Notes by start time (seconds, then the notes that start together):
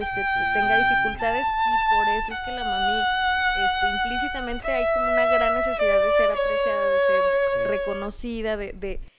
0.00 G5
1.19 A5
2.30 F#5
4.63 E5
5.78 D5
6.35 C#5